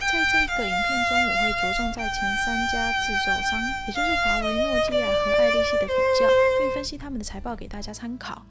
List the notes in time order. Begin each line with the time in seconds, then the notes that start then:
0.00 G5
0.47 F5
1.98 G5
3.94 F5
4.42 D#5
4.91 D5
5.87 C5